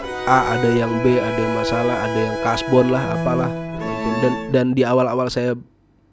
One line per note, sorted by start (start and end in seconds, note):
0.00 0.79 D#4
0.00 0.76 F#4
0.00 3.75 B4
0.00 0.78 F#5
0.76 4.51 E4
0.76 3.03 E4
0.76 3.79 G#5
3.03 3.78 E3
3.79 4.53 A3
3.79 4.53 C#5
3.79 4.53 A5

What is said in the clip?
A ada yang B ada yang masalah ada yang kasbon lah apalah memimpin. Dan dan di awal-awal saya